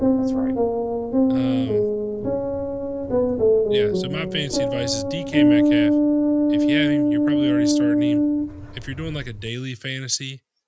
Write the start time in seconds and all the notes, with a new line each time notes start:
0.00 C4
0.56 A#3
1.12 C4
1.67 G#3
2.23 C#4
3.10 B3
3.39 A3
3.64 G#3
3.91 F#3
4.53 C#4
5.32 D4